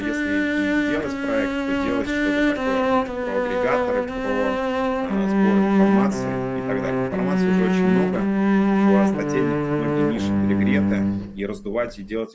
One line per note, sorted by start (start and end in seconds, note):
0.00 1.02 D4
1.03 2.04 C#4
2.05 2.56 D4
2.56 3.06 C4
3.06 4.08 B3
4.08 5.08 C4
5.08 6.10 G3
6.10 7.11 C3
7.11 8.13 F#3
8.16 9.13 G3
9.13 10.15 D3
10.16 11.18 G2